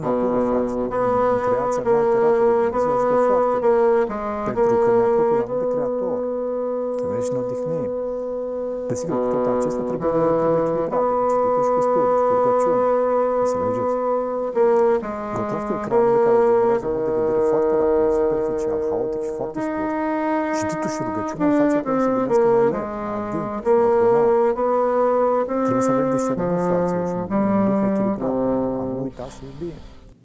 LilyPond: \new Staff \with { instrumentName = "bassoon" } { \time 4/4 \tempo 4 = 66 b,4 b4 ais4 b4 | ais8 gis8 ais4 b2~ | b2 b,4 e4 | b1 |
ais8 gis4 ais4 dis4.~ | dis4. dis'2 d'8 | c'8 ais8 gis4 ais4 b4 | c'4 f4 g4 c4 | }